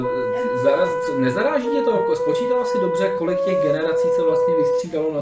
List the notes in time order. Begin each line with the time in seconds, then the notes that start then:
0.00 B4
1.63 A#4
2.15 B4
3.24 C#5
3.79 B4